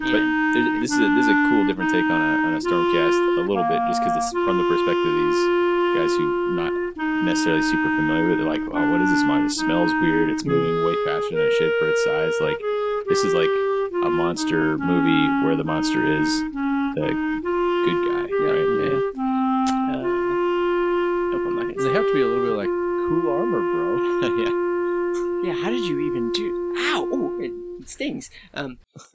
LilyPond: \new Staff \with { instrumentName = "clarinet" } { \time 4/4 \tempo 4 = 69 dis'4 d'4 dis'4 f'4 | ais4 f'2. | dis'2 d'4 dis'4 | gis'4 ais'4. gis'8 g'4 |
f'8 dis'8 cis'4 dis'4 cis'8 dis'8 | f'4 g'4 c'4 f'4~ | f'4 g'4 f'2~ | f'1 | }